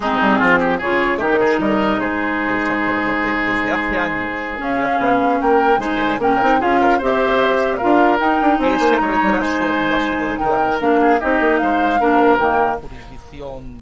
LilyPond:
<<
  \new Staff \with { instrumentName = "flute" } { \time 4/4 \tempo 4 = 150 gis'2 cis''4 ais'4 | dis''4 c''2.~ | c''2.~ c''8 f''8~ | f''4. g''4 gis''4 g''8~ |
g''8 f''4 e''2 f''8~ | f''8 g''4 gis''4 ais''4 gis''8~ | gis''2 g''4 f''4 | dis''4 f''2 g''4 | }
  \new Staff \with { instrumentName = "oboe" } { \time 4/4 dis'4 f'8 g'8 gis'4 g'8 gis'8 | ais'4 gis'2.~ | gis'1~ | gis'4. ais'4 c''4 ais'8~ |
ais'8 gis'8 ais'8 c''2 ais'8~ | ais'4. c''4 cis''4 c''8~ | c''2 ais'4. gis'8 | g'4 c''4 ais'2 | }
  \new Staff \with { instrumentName = "clarinet" } { \time 4/4 c'2 f'4 dis'4~ | dis'1~ | dis'2.~ dis'8 cis'8~ | cis'2~ cis'8 dis'4 cis'8 |
dis'8 f'4 g'2 f'8~ | f'8 dis'2.~ dis'8~ | dis'2. d'4 | dis'2 d'4 ais4 | }
  \new Staff \with { instrumentName = "bassoon" } { \time 4/4 gis8 g8 f4 cis4 dis4 | g4 gis2.~ | gis2.~ gis8 cis'8~ | cis'8 b4 ais4 gis4 ais8 |
c'8 cis'4 c'2 d'8~ | d'8 dis'8 d'8 c'8 ais8 gis8 g8 gis8~ | gis2 dis4 ais4 | c'8 ais8 gis4 ais4 dis4 | }
>>